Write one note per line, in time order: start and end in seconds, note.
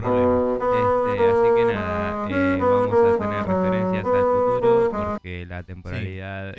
0.03 0.59 B2
0.59 1.16 B3
1.17 1.73 A#3
1.73 2.29 G#3
2.29 2.58 C#4
2.58 2.87 B3
2.90 3.18 A#3
3.18 3.46 G#3
3.46 4.03 F#3
4.03 4.60 B3
4.60 4.89 A#3
4.92 5.18 G#3